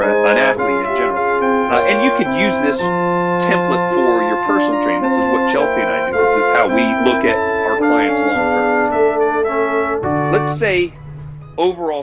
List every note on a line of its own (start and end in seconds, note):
0.00 0.56 G#3
0.00 0.56 D#4
0.00 0.55 C5
0.00 0.56 G#5
0.55 1.40 C#4
0.55 2.24 F4
0.55 0.82 G#4
0.55 0.84 F5
0.84 1.12 G4
0.84 1.11 E5
1.12 1.67 G#4
1.12 1.41 F5
1.40 1.68 C4
1.40 2.77 G5
1.67 2.24 A#3
1.67 2.23 C#5
2.23 2.79 C4
2.23 2.79 E4
2.23 4.46 C5
2.77 3.90 F3
2.77 5.54 F4
2.77 4.72 A5
3.90 4.45 F4
4.45 5.00 D4
4.45 5.01 D5
4.72 4.99 A#5
5.00 5.54 C4
5.00 6.95 C5
5.00 5.58 A5
5.54 6.10 A#3
5.54 6.10 E4
5.54 6.12 G5
6.12 6.68 A3
6.12 6.68 F4
6.12 6.68 F5
6.68 7.23 C4
6.68 7.79 E4
6.68 7.24 G5
6.96 7.24 A#4
7.24 7.77 C#4
7.24 8.35 A4
7.24 7.81 A5
7.77 8.32 D4
7.77 8.06 D4
7.77 8.91 F5
8.06 8.34 C#4
8.34 8.90 B3
8.34 9.45 D4
8.34 8.90 G#4
8.90 10.02 A3
8.90 10.57 A4
8.90 9.19 E5
9.19 9.43 D5
9.43 10.02 C#4
9.43 9.99 E5
10.02 10.58 D3
10.02 10.58 F#4
10.02 10.58 D5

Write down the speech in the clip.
a, an athlete in general, uh, and you could use this template for your personal training. This is what Chelsea and I do. This is how we look at our clients long term. Let's say overall